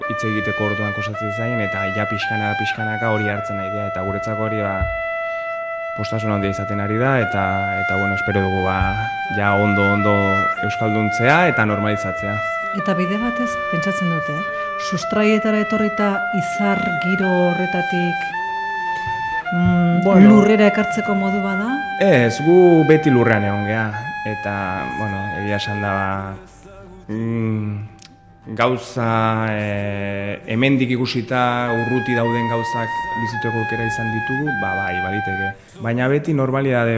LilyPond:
\new Staff \with { instrumentName = "trumpet" } { \time 4/4 \tempo 4 = 54 d''4 e''4 g''8 fis''8 e''4~ | e''2~ e''8 f''4 g''8~ | g''8 f''8 e''8 f''4 e''4 d''8~ | d''4. e''4 f''4 g''8~ |
g''8 a''4 f''2 g''8~ | g''4. gis''2 g''8~ | g''1~ | g''8 gis''8 ais''4 gis''4 g''4 | }